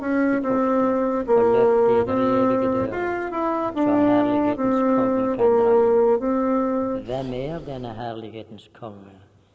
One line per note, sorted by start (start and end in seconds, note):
0.00 0.41 C#4
0.42 1.24 C4
1.26 2.05 A#3
2.05 2.87 C4
2.91 3.31 F4
3.31 3.72 E4
3.74 4.56 D4
4.56 5.37 C4
5.37 6.19 A#3
6.19 7.01 C4